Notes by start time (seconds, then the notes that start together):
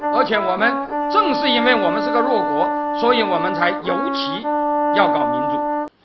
0.00 D4
0.31 E4
0.59 C#4
0.89 D4
3.85 C#4
4.42 D4